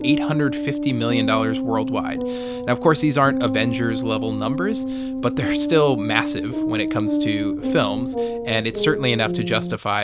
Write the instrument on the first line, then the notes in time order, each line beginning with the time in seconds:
tuba
0.00 D4
1.07 C4
2.15 B3
3.24 C4
5.40 D4
6.51 D#4
7.04 D4
7.62 C4
8.12 A#3
8.74 G#3
9.23 F3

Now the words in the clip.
$850 million worldwide. Now, of course, these aren't Avengers level numbers, but they're still massive when it comes to films, and it's certainly enough to justify